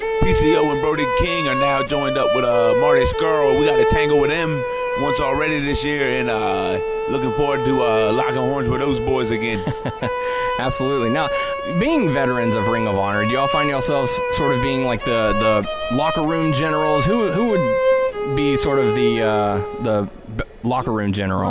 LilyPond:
\new Staff \with { instrumentName = "violin" } { \time 4/4 \tempo 4 = 96 a'4. b'8 cis''4 d''4 | b'4 a'2 b'4~ | b'4 a'2.~ | a'1 |
b'4 cis''2 b'4~ | b'4 cis''4 b'2 | cis''4 dis''4 cis''2 | c''4 gis'2. | }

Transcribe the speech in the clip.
PCO and Brody King are now joined up with uh, Marty Scurll. We got to tangle with them once already this year, and uh, looking forward to uh, locking horns with those boys again. Absolutely. Now, being veterans of Ring of Honor, do y'all find yourselves sort of being like the, the locker room generals? Who who would be sort of the uh, the b- locker room general?